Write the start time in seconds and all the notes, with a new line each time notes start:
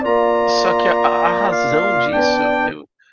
0.00 A#3 F4 D5 A#5
1.51 F5
2.11 B3 D4 G5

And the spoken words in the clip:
Só que a, a razão disso eu-